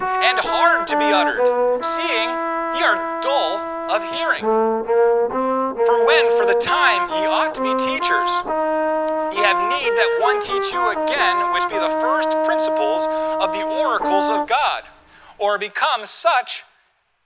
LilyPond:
\new Staff \with { instrumentName = "trombone" } { \time 4/4 \tempo 4 = 133 fis'4 e'4 d'4 b4 | e'1~ | e'4.~ e'16 a4 ais4 c'16~ | c'8. ais2 f'4 dis'16~ |
dis'8. c'4 f'4 dis'4~ dis'16~ | dis'8. f'4 ais'4 gis'8 g'8 f'16~ | f'16 dis'8 f'4~ f'16 dis'2~ | dis'2. d'4 | }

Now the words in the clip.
and hard to be uttered, seeing ye are dull of hearing. For when, for the time, ye ought to be teachers, ye have need that one teach you again, which be the first principles of the oracles of God, or become such,